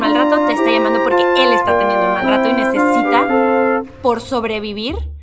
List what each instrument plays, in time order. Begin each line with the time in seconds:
0.00 tuba D4, trombone F4, horn D5, trumpet A#5
0.55 tuba E4, trombone G4, horn C5
1.09 tuba F4, trombone F4, trumpet A5
1.65 tuba A#3, horn D5, trumpet G5
2.20 tuba C4, trombone E4, horn C5
2.73 tuba D4, trombone F4, trumpet F5
3.02 trombone G4, horn B4
3.27 tuba C4, trombone A4, horn C5